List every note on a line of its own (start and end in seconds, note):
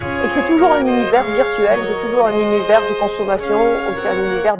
0.00 0.28 C#4
0.00 0.56 F4
0.00 0.55 G#4
0.00 0.81 C#5
0.28 0.57 C4
0.55 1.14 A#3
0.55 1.14 F#4
0.55 0.83 A#4
0.85 1.14 C5
0.85 1.13 D#5
1.13 1.68 G#3
1.13 1.71 G#4
1.13 2.25 C#5
1.13 1.70 F5
1.68 2.24 F#3
1.68 2.27 A#4
1.68 3.40 D#5
2.25 3.39 G#3
2.25 3.93 G#4
2.25 3.38 C5
3.38 3.96 C#4
3.38 4.50 C#5
3.38 3.96 F5
3.93 4.25 C4
3.93 4.49 A#4
3.93 4.50 F#5
4.26 4.50 A#3